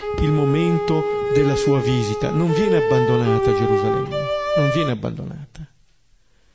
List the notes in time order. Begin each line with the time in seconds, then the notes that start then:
0.00 G#4
2.47 A4
3.24 G4
4.11 D5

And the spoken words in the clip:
il momento della sua visita. Non viene abbandonata Gerusalemme, non viene abbandonata.